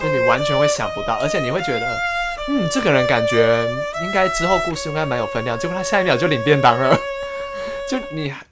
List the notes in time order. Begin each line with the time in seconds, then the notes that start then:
0.00 C5
0.36 D5
0.80 D#5
1.58 F5
2.37 D5
3.93 E5
4.74 C#5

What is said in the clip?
就你完全会想不到，而且你会觉得，嗯，这个人感觉应该之后故事应该蛮有分量，结果他下一秒就领便当了，就你